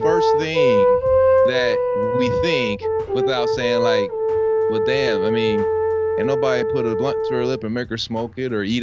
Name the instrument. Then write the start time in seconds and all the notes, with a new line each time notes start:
horn
0.00 A4
0.52 B4
1.01 C5
1.51 B4
2.81 A4
3.07 G4
3.34 A4
3.59 B4
4.09 A4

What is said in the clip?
first thing that we think without saying like, well, damn. I mean, and nobody put a blunt to her lip and make her smoke it or eat